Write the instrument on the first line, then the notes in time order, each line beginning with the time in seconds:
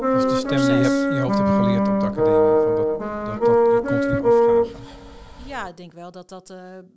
bassoon
0.00 C4
0.43 C#4
1.27 G3
2.15 D#3
2.98 G#3
3.40 A#3
3.82 C#4
4.22 A#3